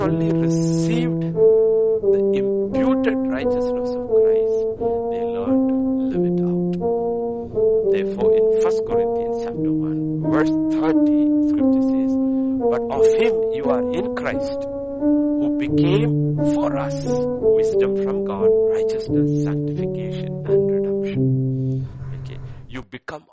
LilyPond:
\new Staff \with { instrumentName = "tuba" } { \time 4/4 \tempo 4 = 88 e2 a4 g4 | c'4 b4 a4 ais4 | c'4 f4 ais4 a8 g8 | a4 ais4 dis4 dis'4 |
d'4 c'4. ais8 a4 | b4 cis'4 d'4 d4 | d'8 cis'8 b8 a8 g4 a4 | d4 fis4 g4 c4 | }